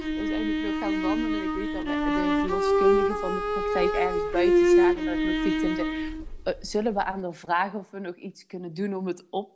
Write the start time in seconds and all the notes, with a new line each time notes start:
0.00 D#4
1.86 D4
2.48 G4
3.09 G#4
4.34 F4
4.96 D#4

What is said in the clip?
We zijn ook nog gaan wandelen. En ik weet dat we de verloskundige van de praktijk ergens buiten zagen. En dat ik nog tegen Tim zei... Eh, zullen we aan haar vragen of we nog iets kunnen doen om het op